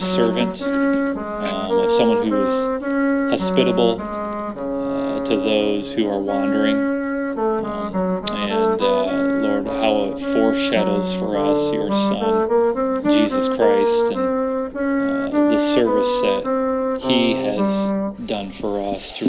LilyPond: \new Staff \with { instrumentName = "bassoon" } { \time 4/4 \tempo 4 = 106 fis4 cis'4 gis4 ais4 | c'4 cis'4 fis4 gis4 | cis2. cis'4~ | cis'4 a8 gis8 fis8 gis8 a8 b8 |
cis'4 cis4 cis'4 fis4 | d4 g8 a8 ais8 c'8 d'8 c'8 | ais4 c'4 cis'4 d'4 | b4 c'4 c4 g4 | }